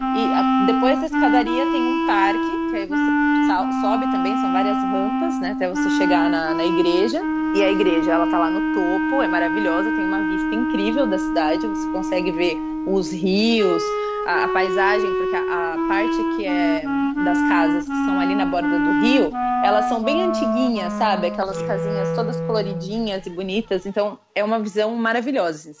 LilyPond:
\new Staff \with { instrumentName = "clarinet" } { \time 4/4 \tempo 4 = 84 c'4. d'8 e'2 | d'4 c'2. | d'4 e'4 dis'2~ | dis'1~ |
dis'2. gis'4 | fis'2 e'4 d'8 cis'8 | d'4 cis'4 d'4 b4 | a4 gis4 e2 | }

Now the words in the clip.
E a, depois da escadaria tem um parque, que aí você sobe também, são várias rampas, né, até você chegar na, na igreja. E a igreja, ela tá lá no topo, é maravilhosa, tem uma vista incrível da cidade, você consegue ver os rios, a, a paisagem, porque a, a parte que é das casas que são ali na borda do rio, elas são bem antiguinhas, sabe? Aquelas Sim. casinhas todas coloridinhas e bonitas, então é uma visão maravilhosa.